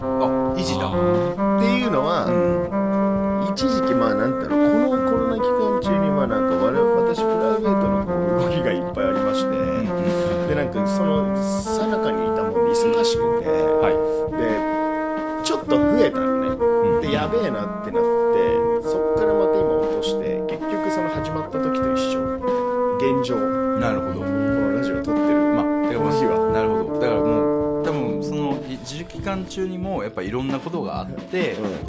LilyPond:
\new Staff \with { instrumentName = "bassoon" } { \time 4/4 \tempo 4 = 67 c4 f8 g8 gis8 f8 g4 | c'4 d'8 c'8 b8 g8 c'8 ais8 | a8 g8 f4 c'4 f4 | g4 a4 ais4 dis4 |
dis'4. d'8 c'8 ais8 gis4 | ais4 dis2 dis'4 | c'4 b4 c'4 cis'4 | d'4 a4 d2 | }